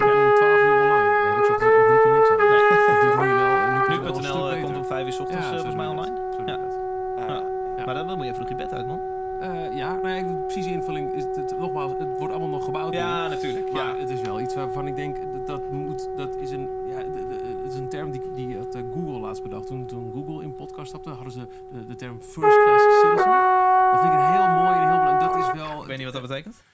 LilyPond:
\new Staff \with { instrumentName = "trombone" } { \time 4/4 \tempo 4 = 75 gis'2 a'4 gis'4 | g'4 fis'2.~ | fis'1~ | fis'1~ |
fis'1~ | fis'1~ | fis'1 | gis'4 fis'2. | }